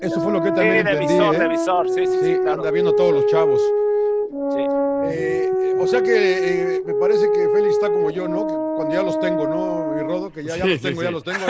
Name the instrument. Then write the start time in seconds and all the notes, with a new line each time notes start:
horn
0.00 E4
0.87 D4
1.27 E4
1.71 F#4
2.59 G#4
4.30 C#4
5.15 F#4
6.84 G#4
8.14 D#4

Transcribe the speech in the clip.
y eso fue lo que yo también entendí. visor, ¿eh? de visor, sí, sí, sí, claro. anda viendo todos los chavos. Sí. Eh, eh, o sea que eh, me parece que Félix está como yo, ¿no? Que cuando ya los tengo, ¿no? Mi rodo, que ya, ya Sí, los sí, tengo, sí. ya los tengo.